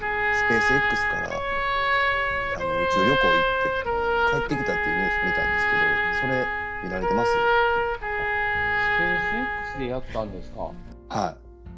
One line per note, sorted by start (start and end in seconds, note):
0.00 1.28 G#4
1.30 2.57 C#5
2.59 3.85 C5
3.85 4.49 A#4
4.49 7.01 G#4
7.01 7.96 A#4
8.01 9.92 G#4